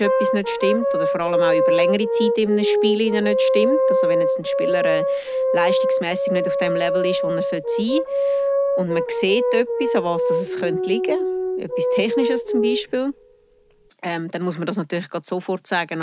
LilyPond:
\new Staff \with { instrumentName = "horn" } { \time 4/4 \tempo 4 = 149 c''4 ais'8 c''8 cis''4 c''4~ | c''4 ais'4 gis'4. ais'8 | c''2. cis''4~ | cis''4 c''2 cis''4~ |
cis''2. ais'8 c''8 | cis''2 b'8 ais'8 b'4 | ais'4 b'4 fis'2~ | fis'4 b'4 ais'4 gis'4 | }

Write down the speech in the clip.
etwas nicht stimmt oder vor allem auch über längere Zeit in einem Spiel nicht stimmt. Also wenn jetzt ein Spieler äh, leistungsmäßig nicht auf dem Level ist, wo er sein sollte und man sieht etwas, an was das es könnte liegen, etwas Technisches zum Beispiel, ähm, dann muss man das natürlich gerade sofort sagen.